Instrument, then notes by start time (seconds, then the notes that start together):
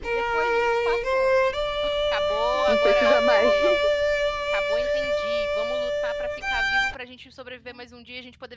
violin
0.03 A#4
1.03 C5
1.53 D5
6.41 G5